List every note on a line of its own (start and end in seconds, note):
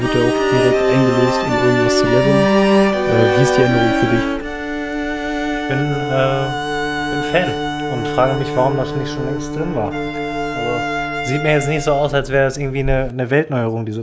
0.00 0.37 D#4
0.00 1.47 G4
0.00 1.49 D#5
0.00 0.73 A#5
0.37 0.73 D4
0.73 1.46 C4
0.73 2.01 A5
1.47 2.21 D4
1.47 2.21 F#4
1.47 4.03 D5
2.05 2.92 A#5
2.23 2.93 G3
2.23 2.93 G4
2.92 3.66 B3
2.92 3.66 F#4
2.92 4.38 G5
3.66 4.40 C#4
3.66 4.41 E4
4.03 12.08 A4
4.40 5.87 D4
4.40 12.09 D4
4.40 9.90 F#5
5.88 12.10 D3
9.90 12.10 F5